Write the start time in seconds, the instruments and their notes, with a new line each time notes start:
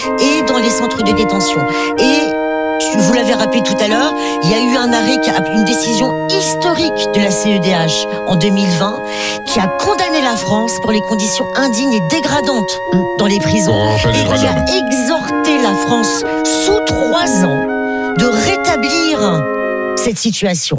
0.00 tuba C4, trombone D#4, horn A4, trumpet C5
0.96 tuba D4, trombone F4, horn A#4, trumpet F5
1.95 trombone D#4, tuba D#4, trumpet G5
2.90 tuba C4, horn C5, trumpet G#5
3.88 tuba D4, trombone F4, horn A#4
4.83 trombone D#4, trumpet G5
4.90 tuba D#4
5.81 tuba D#3, trumpet A#5
6.80 tuba G#3, horn C5, trumpet G#5
9.45 tuba C#4, trombone F4, horn C#5
10.40 tuba F#3, trombone F#4, trumpet A#5
12.36 tuba F#4
12.87 tuba F4
13.33 tuba D#4, horn D#5
13.83 tuba C#4
14.28 tuba C4, trumpet G#5
15.25 tuba D4, trombone F4, horn A#4
16.21 tuba D#4, trombone D#4, trumpet F#5
17.18 tuba C4, horn G#4, trumpet G#5
17.67 trumpet F#5
18.15 trombone C#4, tuba C#4, trumpet F5
19.10 tuba G#3, trombone C4, trumpet D#5
19.61 horn F#4